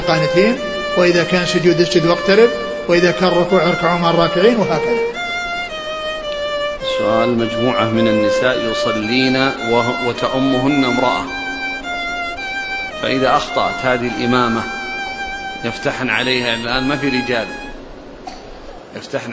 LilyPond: \new Staff \with { instrumentName = "violin" } { \time 4/4 \tempo 4 = 108 c''4 d''4 dis''4 d''4~ | d''4~ d''16 dis''4 f''4 d''8.~ | d''16 ais'4 f''4 dis''4 d''8.~ | d''16 c''4 d''4 c''4 d''8.~ |
d''16 g''4 f''4 dis''4 f''8.~ | f''16 g''4 f''4 g''4 dis''8.~ | dis''16 f''4 g''2~ g''8.~ | g''4 ais''4 gis''2 | }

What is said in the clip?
قانتين وإذا كان سجود اسجد واقترب وإذا كان ركوع اركعوا مع الراكعين وهكذا. سؤال مجموعة من النساء يصلين وتأمهن امرأة. فإذا أخطأت هذه الإمامة يفتحن عليها الآن ما في رجال. يفتحن